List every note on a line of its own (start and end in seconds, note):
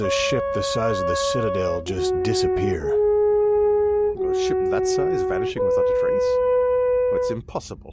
0.00 1.85 C#5
1.86 2.79 F#4
2.79 4.15 G#4
4.15 5.54 F#4
5.56 7.39 B4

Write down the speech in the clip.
a ship the size of the Citadel just disappear? A ship that size vanishing without a trace? Oh, it's impossible,